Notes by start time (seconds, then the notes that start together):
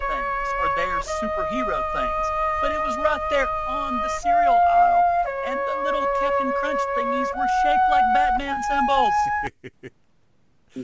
0.00 C#5
1.05 D#5
4.22 F5
5.25 C#5
7.33 F#5
8.45 G#5